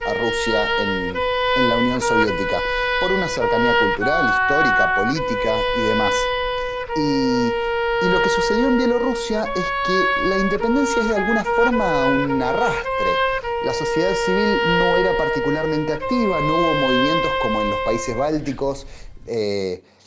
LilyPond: \new Staff \with { instrumentName = "oboe" } { \time 4/4 \tempo 4 = 105 ais'2 b'4. ais'8 | b'2 ais'4 fis'4~ | fis'4 b'2. | ais'1~ |
ais'8 cis''2 ais'4 gis'8 | ais'8 b'4 ais'4 c''4 ais'8~ | ais'1 | c''1 | }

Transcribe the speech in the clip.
a Rusia en, la Unión Soviética, por una cercanía cultural, histórica, política y demás. Y, y lo que sucedió en Bielorrusia es que la independencia es de alguna forma un arrastre. La sociedad civil no era particularmente activa, no hubo movimientos como en los países bálticos, eh,